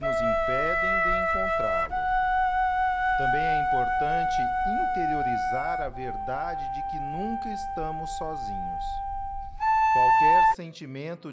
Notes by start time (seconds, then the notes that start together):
0.01 E5
1.89 F#5
5.86 G5
9.59 A5